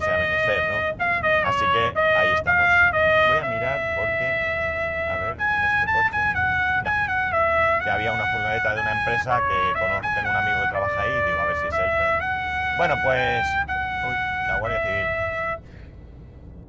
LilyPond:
\new Staff \with { instrumentName = "trumpet" } { \time 4/4 \tempo 4 = 123 dis''2 f''8 dis''8 cis''4 | dis''4 f''4 dis''4 e''4~ | e''2. gis''4 | a''8 gis''8 fis''4 gis''8 fis''8 e''4 |
fis''2 gis''4 cis''4 | e''8 gis''8 fis''4 d''2 | e''4 fis''2 g''4 | fis''2 e''2 | }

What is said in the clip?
sea menester, ¿no? Así que ahí estamos. Voy a mirar porque, a ver, en este coche, no. Es que había una furgoneta de una empresa que conozco, tengo un amigo que trabaja ahí digo, a ver si es él, pero no. Bueno, pues... Uy, la Guardia Civil.